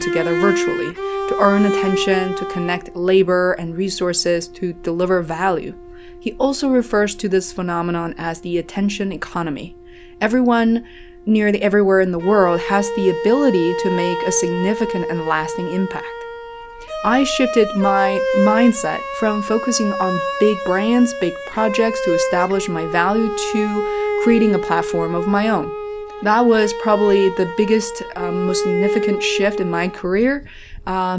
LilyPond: \new Staff \with { instrumentName = "violin" } { \time 4/4 \tempo 4 = 64 f'4 g'2 f'4~ | f'1~ | f'1~ | f'4 ais'2.~ |
ais'2 dis''4 c''4 | cis''2. c''4 | gis'1 | ais'2 gis'2 | }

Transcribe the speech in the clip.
together virtually, to earn attention, to connect labor and resources, to deliver value. He also refers to this phenomenon as the attention economy. Everyone nearly everywhere in the world has the ability to make a significant and lasting impact. I shifted my mindset from focusing on big brands, big projects to establish my value to creating a platform of my own. That was probably the biggest, um, most significant shift in my career uh,